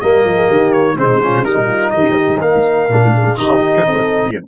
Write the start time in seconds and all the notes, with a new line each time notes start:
0.00 G3 A#3 A#4 D#5
0.24 F3
0.35 G#4
0.46 D#3 G4
0.72 C#5
0.96 G#3 C4 D#4 C5
1.22 C#4 F4
1.43 G3 D#4 A#4
1.69 F4
1.90 D#3 G4 D#5
2.41 A#3 A#4 F5
2.88 A#2 D4
3.14 G#4
3.37 D#3 D#4 G4 D#5
3.86 C4 A4